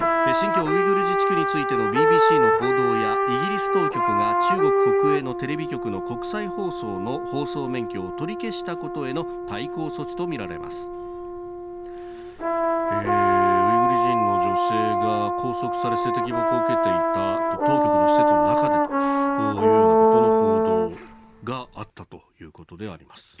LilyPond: \new Staff \with { instrumentName = "trombone" } { \time 4/4 \tempo 4 = 92 e'4 g'2 a'4 | g'2 f'4 g'4 | f'1~ | f'1~ |
f'2. e'4 | f'1~ | f'4 e'2 d'4~ | d'4 cis'4 a2 | }